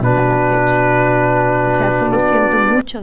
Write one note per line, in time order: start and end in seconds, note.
0.00 2.09 B2
0.00 2.81 D4
0.00 2.81 F#4
0.00 2.11 B4
2.11 2.81 B3
2.11 2.81 D5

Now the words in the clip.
hasta la fecha. O sea, solo siento mucho